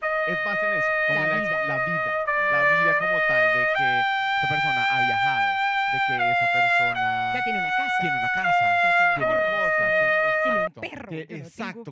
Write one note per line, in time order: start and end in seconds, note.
0.01 2.26 D#5
2.26 3.00 D5
3.00 3.74 D#5
3.74 6.18 G5
6.18 6.93 F5
6.94 8.43 F#5
8.43 9.18 F5
9.20 10.67 D#5